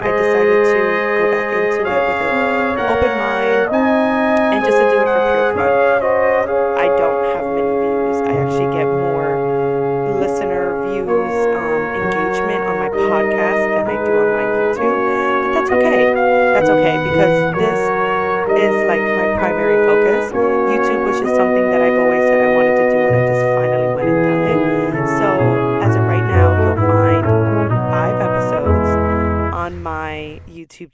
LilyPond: <<
  \new Staff \with { instrumentName = "trumpet" } { \time 4/4 \tempo 4 = 65 dis''2 f''4 fis''4 | gis''4. fis''8 f''8 dis''8 f''4~ | f''1 | cis''2 dis''4 b'4 |
cis''4 dis''8 f''8 fis''4 cis''4 | dis''4 b'4 cis''4 dis''4~ | dis''2 gis'4 a'8 gis'8 | fis'4 e'8 cis'8 dis'4 e'4 | }
  \new Staff \with { instrumentName = "horn" } { \time 4/4 c''2 cis''2 | dis''4 c''4 cis''8 c''8 cis''4 | gis'1 | ais'2. gis'4 |
fis'2 b'4 ais'4~ | ais'4 gis'4 fis'2~ | fis'2 e'2~ | e'8 dis'8 e'4 b2 | }
  \new Staff \with { instrumentName = "trombone" } { \time 4/4 gis'2. ais'4 | dis'4 gis'4. fis'8 gis'4 | cis'1 | f'4 fis'4 dis'2 |
cis'4 b2 fis'4 | dis'2 cis'4 b4~ | b2. cis'4~ | cis'8 b16 a16 b8 a16 gis16 fis4 gis4 | }
  \new Staff \with { instrumentName = "tuba" } { \time 4/4 gis2 cis'8 c'8 ais4 | c'4 gis4 cis'2~ | cis'4 cis2 cis'4 | ais4 fis4 g4 gis4 |
ais4 b4 dis8 e8 fis4 | g4 gis4 ais4 b4~ | b4 b,4 e8 dis8 cis8 b,8 | a,8 fis,8 gis,8 a,8 b,4 e,4 | }
>>